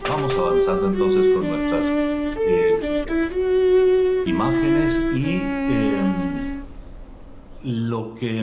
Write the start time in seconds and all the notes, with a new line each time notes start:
0.00 G4
0.94 F#4
1.41 D4
2.35 A4
2.81 D4
3.08 E4
3.30 F#4
4.25 E4
5.21 C#4